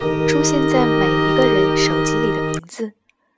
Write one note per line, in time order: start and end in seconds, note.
0.00 2.59 D#3
0.00 2.59 G4
0.00 2.59 A#4
0.00 2.59 D#5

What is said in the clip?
出现在每一个人手机里的名字，